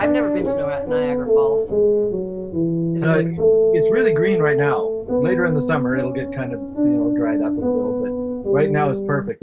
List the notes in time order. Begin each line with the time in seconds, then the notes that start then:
0.00 D4
0.45 C#4
0.87 B3
1.26 A3
1.70 G#3
2.11 F#3
2.52 E3
3.38 A3
5.09 B3
5.93 C#4
6.75 D4
7.61 B3
8.44 G3